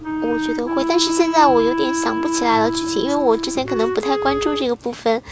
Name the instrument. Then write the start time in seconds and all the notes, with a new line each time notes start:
clarinet
0.00 D#4
0.63 E4
3.63 F#4
3.99 G#4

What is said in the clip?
我觉得会，但是现在我有点想不起来了具体，因为我之前可能不太关注这个部分。